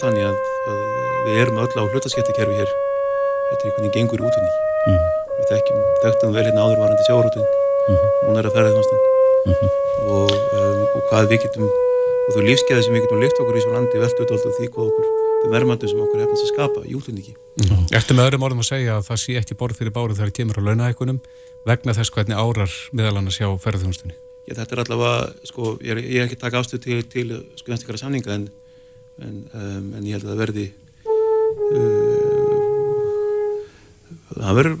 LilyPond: \new Staff \with { instrumentName = "horn" } { \time 4/4 \tempo 4 = 57 c''2 cis''2 | dis''4 cis''4 dis''4 cis''4 | c''4 cis''2 b'4~ | b'2 a'4 gis'4 |
b'1~ | b'1~ | b'1~ | b'4. a'8 gis'2 | }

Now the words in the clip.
þannig að, að við erum öll á hlutaskettikerfi hér eftir einhvern veginn gengur útvinni. Mm -hmm. Við þekkjum, þekktum vel hérna áðurvarandi sjávarútvinn, mm -hmm. núna er að ferða því mm -hmm. og, um, og hvað við getum, og þú lífskeiði sem við getum lift okkur í svo landi veldu alltaf því hvað okkur þau verðmændum sem okkur hefnast að skapa í útlunningi. Mm. Eftir með öðrum orðum að segja að það sé ekki borð fyrir bárið þegar það kemur á launahækunum vegna þess hvernig árar meðal annars hjá ferðarþjónustunni? Já, þetta er allavega, sko, ég er, ég er ekki takk afstöð til, til sko einstakara samninga en, en, um, en ég held að það verði uh, það verður